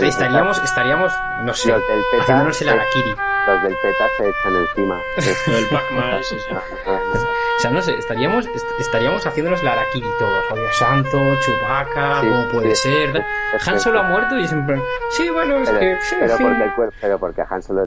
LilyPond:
\new Staff \with { instrumentName = "oboe" } { \time 4/4 \tempo 4 = 114 fis'2. b'4~ | b'4 c''4 g'4 c''4 | d''4 c''2.~ | c''4 ais'2~ ais'8 a'8 |
ais'2 c''4 ais'4 | d''4 c''4. ais'4. | c''4 gis'4 fis'2 | b'8 ais'8 b'8 ais'8 gis'4 g'4 | }